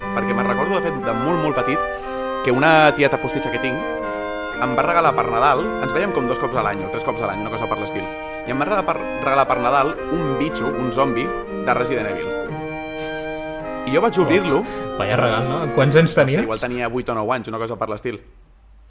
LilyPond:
<<
  \new Staff \with { instrumentName = "oboe" } { \time 4/4 \tempo 4 = 119 d''2 e''8 dis''8 d''4 | dis''4 f''4 g''2 | f''2 dis''4 f''4 | d''4 g''2.~ |
g''4.~ g''16 gis''4 g''8 f''8 dis''16~ | dis''8. f''8 dis''8 d''4 dis''4 f''16~ | f''8. g''2~ g''16 dis''4 | f''4 dis''4 f''8 dis''8 cis''8 dis''8 | }
  \new Staff \with { instrumentName = "flute" } { \time 4/4 b'2 c''4 d''4 | c''4 ais'2 c''4~ | c''4 ais'2 c''4 | ais'1~ |
ais'4.~ ais'16 c''4 d''4 c''16~ | c''4.~ c''16 ais'2~ ais'16~ | ais'2. gis'4~ | gis'4. fis'8 f'2 | }
  \new Staff \with { instrumentName = "horn" } { \time 4/4 g'1~ | g'4 f'4 dis'2~ | dis'4 d'4 g'4 f'4~ | f'4 dis'2.~ |
dis'2~ dis'8. d'4 g'16~ | g'8. f'2 dis'4~ dis'16~ | dis'16 d'8 dis'2.~ dis'16 | cis'4 c'2 ais4 | }
  \new Staff \with { instrumentName = "double bass" } { \time 4/4 g2 c'4 b4 | c'4 d'4 dis'8 d'8 c'8 ais8 | gis4 ais4 dis4 a4 | ais4 dis2~ dis8. dis'16~ |
dis'8. d'4 c'4 b4 c'16~ | c'16 ais8 a4 ais8 gis8 g8 dis8 ais16~ | ais8. dis2~ dis16 c'4 | cis'4 gis4 a4 ais4 | }
>>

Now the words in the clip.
perquè me'n recordo, de fet, de molt, molt petit, que una tieta postissa que tinc em va regalar per Nadal, ens veiem com dos cops a l'any o tres cops a l'any, una cosa per l'estil, i em va regalar per, regalar per Nadal un bitxo, un zombi, de Resident Evil. I jo vaig obrir-lo... Vaya regal, no? Quants anys tenies? No sé, igual tenia 8 o 9 anys, una cosa per l'estil.